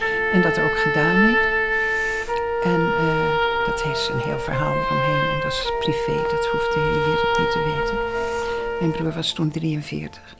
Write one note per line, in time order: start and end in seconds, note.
0.00 2.25 A4
2.27 4.51 A#4
4.51 5.64 C5
5.64 9.04 A#4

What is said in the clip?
En dat ook gedaan heeft. En uh, dat heeft een heel verhaal eromheen en dat is privé, dat hoeft de hele wereld niet te weten. Mijn broer was toen 43.